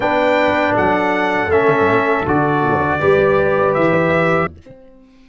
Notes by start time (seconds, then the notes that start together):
0.00 B3 D4 B4 G5
0.73 F#3 A4 F#5
1.47 A3 C#4 E5
2.26 D3 F#4 D5
2.99 G3 G4 B4
3.74 E3 E5